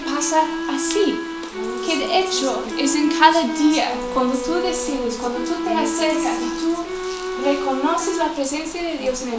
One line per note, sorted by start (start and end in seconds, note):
0.00 1.52 E4
1.53 2.67 F#4
2.70 3.45 E4
3.45 3.83 D#4
3.85 5.34 B3
5.34 6.85 E4
6.85 7.99 F#4
8.00 8.38 E4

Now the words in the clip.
pasa así que de hecho es en cada día cuando tú decides, cuando tú te acercas y tú reconoces la presencia de Dios en el